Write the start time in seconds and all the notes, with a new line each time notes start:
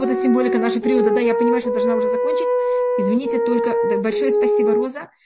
0.00 F#4
0.82 G#4
1.21 A#4
1.63 B4
3.22 A#4
4.08 G#4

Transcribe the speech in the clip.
будто символика нашего периода. Да, я понимаю, что должна уже закончить. Извините, только большое спасибо, Роза.